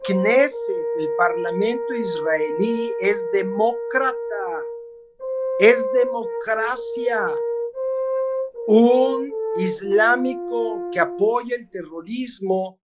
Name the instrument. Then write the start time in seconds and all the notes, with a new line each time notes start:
horn
0.00 C5
0.51 A#4
5.19 C5
6.20 A#4
6.46 A4
6.74 A#4
7.74 C5
8.54 A#4
9.28 A4
9.83 F4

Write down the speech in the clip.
Knesset, el Parlamento israelí, es demócrata es democracia. Un islámico que apoya el terrorismo